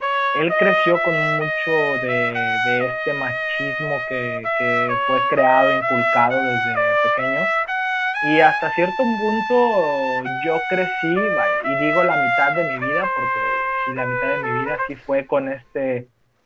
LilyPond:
\new Staff \with { instrumentName = "trumpet" } { \time 4/4 \tempo 4 = 129 cis''4 dis''4 e''4 dis''4~ | dis''8 e''8 fis''4 dis''2~ | dis''4. e''4 cis''4 dis''8~ | dis''8 e''4 fis''4 d''4 e''8~ |
e''8 fis''4 gis''4 a''4.~ | a''2 fis''2 | d''4 e''4 f''4 e''8 d''8 | c''2 b'4 a'8 b'16 c''16 | }